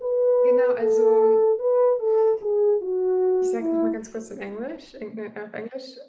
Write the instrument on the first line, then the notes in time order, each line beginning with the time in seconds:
horn
0.00 B4
0.79 A4
1.59 B4
1.99 A4
2.41 G#4
2.81 F#4
3.59 E4